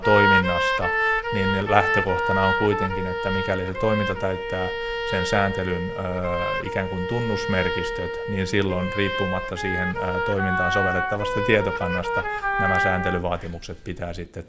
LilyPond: \new Staff \with { instrumentName = "oboe" } { \time 4/4 \tempo 4 = 145 ais'4 c''4 a'4 ais'4 | a'4 ais'4. a'8 ais'4~ | ais'4 c''4 ais'2~ | ais'2. c''4 |
ais'1~ | ais'4 c''2 gis'4 | ais'4 fis'2 b'4 | ais'8 b'8 ais'8 gis'8 g'2 | }